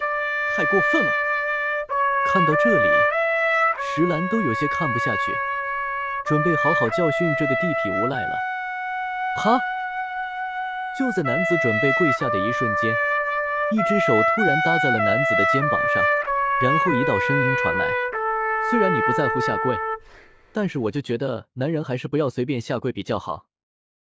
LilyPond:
\new Staff \with { instrumentName = "trumpet" } { \time 4/4 \tempo 4 = 96 d''2. cis''4 | d''4 e''4 cis''2~ | cis''2 d''4 e''4~ | e''4 fis''2.~ |
fis''2 e''4. d''8~ | d''2 e''4 fis''4 | e''4 d''4 cis''4 b'4~ | b'4 a'2. | }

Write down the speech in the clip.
太过分了！看到这里，石兰都有些看不下去，准备好好教训这个地痞无赖了。啪！就在男子准备跪下的一瞬间，一只手突然搭在了男子的肩膀上，然后一道声音传来：“虽然你不在乎下跪，但是我就觉得男人还是不要随便下跪比较好。”